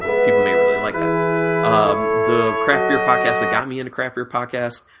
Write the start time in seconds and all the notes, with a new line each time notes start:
0.00 G#3 B3 B4 E5
0.92 E3 E4 G#4 B4
1.81 A3 A4 C#5
2.70 F#3 F#4 D#5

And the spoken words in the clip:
people may really like that. Um, the craft beer podcast that got me into craft beer podcast,